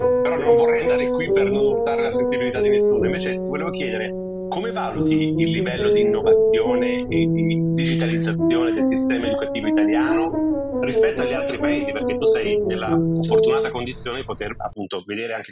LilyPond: \new Staff \with { instrumentName = "tuba" } { \time 4/4 \tempo 4 = 140 b4 ais4 b4 g8 gis8 | ais4 b4 gis4 fis4~ | fis2.~ fis8 dis8~ | dis8 e8 fis8 gis4 a4 b8~ |
b8 e2. e'8~ | e'8 c'4 cis'4 dis'4 e'8 | dis'8 cis'8 b8 a8 b8 cis'8 d'8 cis'8 | b8 a8 gis8 fis8 e4 a4 | }